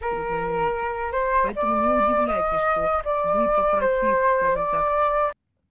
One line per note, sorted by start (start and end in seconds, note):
0.01 1.12 A#4
1.12 1.50 C5
1.55 2.26 D5
2.26 3.02 D#5
3.04 3.80 D5
3.80 4.55 C5
4.55 5.31 D5